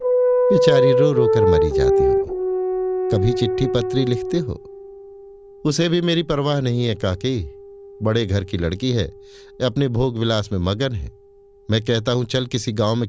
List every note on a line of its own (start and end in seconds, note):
0.00 1.13 B4
1.13 1.70 A4
1.70 2.26 G4
2.28 4.53 F#4
4.53 13.00 G4